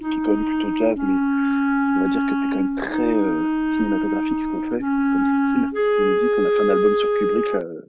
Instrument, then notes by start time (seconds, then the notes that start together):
clarinet
0.00 D#4
0.94 C#4
2.87 D#4
4.78 C#4
5.71 G#4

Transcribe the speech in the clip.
qui est, quand même plutôt jazz, mais on va dire que c'est quand même très cinématographique ce qu'on fait comme style de musique. On a fait un album sur Kubrick là,